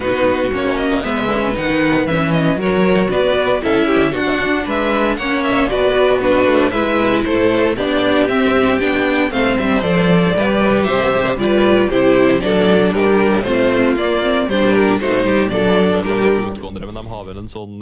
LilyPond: <<
  \new Staff \with { instrumentName = "violin" } { \time 4/4 \tempo 4 = 116 b'4 cis''8 dis''8 e''4 fis''4 | e''8 dis''8 cis''4 d''4 e''4 | fis''4 e''4 fis''8 e''8 d''4 | b'4 e''4 c''4 d''4 |
e''4 g''4 f''8 e''8 d''4~ | d''4 e''4 d''4 c''4 | d''4 ais'4 c''4 d''4 | c''8 ais'8 c''4 d''4 ais'4 | }
  \new Staff \with { instrumentName = "violin" } { \time 4/4 fis'2 b'2~ | b'4 ais'4 b'4 a'8 g'8 | fis'4 b'4 cis''4 b'4 | fis'4 b'4 a'4 g'4~ |
g'2 c''2 | b'4 c''4 b'4 g'4 | a'4 g'4 f'2 | g'4 fis'8 g'8 a'4 g'4 | }
  \new Staff \with { instrumentName = "viola" } { \time 4/4 dis'4 cis'4 b8 cis'8 dis'4 | cis'4 fis'2 e'4 | d'2 cis'4 fis'4 | d'4 e'2 d'4 |
c'4 d'4 c'4 a'4 | g'2 f'4 e'4 | d'2 c'4 ais8 c'8 | d'4 dis'4 d'2 | }
  \new Staff \with { instrumentName = "cello" } { \time 4/4 b4 ais4 gis4 dis4 | e4 fis4 b4 cis'4 | d'4 gis4 ais4 b4~ | b8 a8 gis4 a4 b4 |
c'4 b4 a8 g8 f4 | g4 c4 g4 c4 | fis4 g4 a4 ais4 | g4 a8 g8 fis4 g4 | }
>>